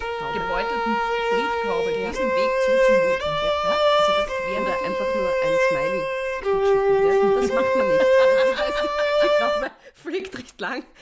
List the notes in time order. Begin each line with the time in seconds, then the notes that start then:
0.00 A#4
2.14 C5
3.19 D5
4.28 C5
6.43 G4
7.49 C5
8.56 D5